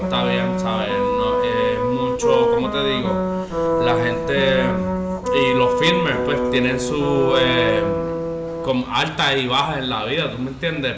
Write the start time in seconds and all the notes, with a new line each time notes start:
0.00 F#3
0.87 B3
2.20 A#3
2.61 G#3
3.02 F#3
3.49 E3
4.34 F#3
5.22 B3
6.09 B2
6.97 E3